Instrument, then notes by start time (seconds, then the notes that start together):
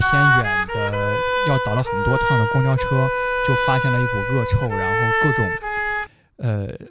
oboe
0.00 F#4
0.43 G#4
0.67 A#4
0.91 B4
1.84 A#4
2.76 B4
4.69 A4
5.61 G#4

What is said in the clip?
偏远的要倒了很多趟的公交车，就发现了一股恶臭，然后各种，呃，